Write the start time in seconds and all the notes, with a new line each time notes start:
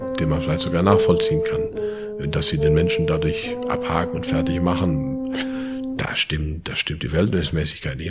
0.00 C4
0.85 A3
1.74 G#3
2.57 A3
3.43 B3
4.25 C4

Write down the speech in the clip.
den man vielleicht sogar nachvollziehen kann, dass sie den Menschen dadurch abhaken und fertig machen da stimmt, da stimmt die Verhältnismäßigkeit nicht.